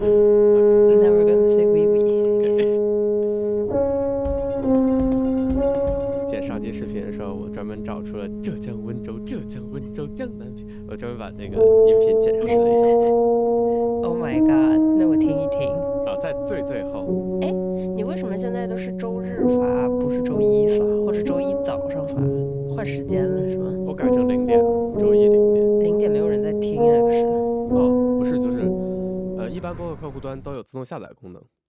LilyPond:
\new Staff \with { instrumentName = "tuba" } { \time 4/4 \tempo 4 = 65 gis1 | cis'4 c'4 cis'4 gis4~ | gis1~ | gis8 a4 ais2 dis'8~ |
dis'8 cis'2 fis4.~ | fis4 b4 gis4 cis'4 | cis4 fis4 b8 ais8 gis4~ | gis4 ais4 b4 fis4 | }